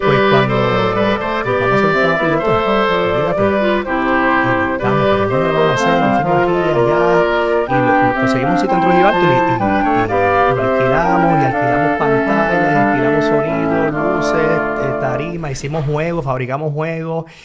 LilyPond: <<
  \new Staff \with { instrumentName = "flute" } { \time 4/4 \tempo 4 = 125 d''1 | e''2 d''2 | c''2 d''4 dis''4 | f''4. dis''8 d''2 |
g''4 e''8 f''8 g''4 a''4 | g''4 f''4 e''4 g''4 | f''4 e''4 f''4 e''4~ | e''4 d''2. | }
  \new Staff \with { instrumentName = "oboe" } { \time 4/4 b'4 c''4 b'8 c''8 d''4~ | d''4 c''2 b'4 | g'2 b'4 c''4~ | c''4 ais'8 a'8 ais'2 |
g'2 c''2 | b'8 cis''8 d''4 c''4 ais'8 a'8~ | a'1~ | a'8 g'8 f'2. | }
  \new Staff \with { instrumentName = "clarinet" } { \time 4/4 g'4 a'2 g'4~ | g'8 e'8 a'2 g'8 f'8 | e'2 g'2 | c'4 f'2. |
d'4 c'8 d'8 e'4 f'8 e'8 | d'4 g'2 e'4 | d'4 cis'4 d'2 | cis'4 a2. | }
  \new Staff \with { instrumentName = "bassoon" } { \time 4/4 g4. fis8 g8 a8 b8 g8 | c'8 b8 a8 g8 f4 g4 | c2 g4 c'8 ais8 | a8 g8 f4 ais2 |
b4 c'2 f4 | g8 a8 b4 c'4 cis'4 | d'4 a8 g8 f8 g8 a4 | a,4 d2. | }
>>